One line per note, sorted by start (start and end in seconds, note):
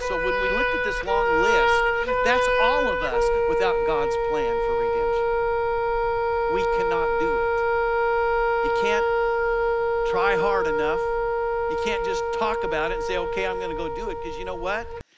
0.00 1.03 B4
1.06 2.06 A#4
2.06 3.10 B4
3.11 15.01 A#4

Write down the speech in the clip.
So when we looked at this long list, that's all of us without God's plan for redemption we cannot do it. You can't try hard enough. You can't just talk about it and say, okay, I'm going to go do it. Because you know what?